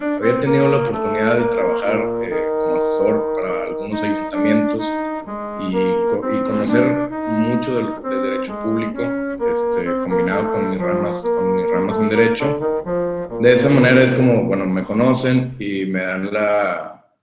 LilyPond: \new Staff \with { instrumentName = "bassoon" } { \time 4/4 \tempo 4 = 131 d'8 c'8 ais4 a4 ais4 | ais,4 dis2.~ | dis8 dis'4 d'4 dis'4 gis8~ | gis8 ais4 c'4 d'4 dis'8~ |
dis'4. c'4 gis4 cis'8~ | cis'8 ais4 c'8 ais8 a4 f8~ | f8 ais4. a8 ais8 d8 dis8 | f4 ais,2. | }